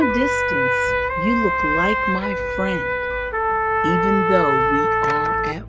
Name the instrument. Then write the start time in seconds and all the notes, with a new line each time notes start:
trumpet
0.00 B4
1.09 C5
2.21 B4
3.32 A4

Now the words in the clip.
a distance, you look like my friend, even though we are at